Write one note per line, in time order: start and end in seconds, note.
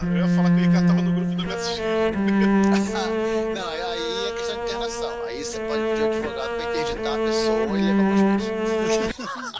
0.00 1.43 F3
1.45 1.77 A#3
1.77 2.13 A3
2.15 2.86 G3
2.86 3.57 A3
3.57 5.52 A#3
5.52 6.23 A3
6.25 6.96 A#3
6.96 7.68 A3
7.68 8.39 G3
8.39 9.10 A3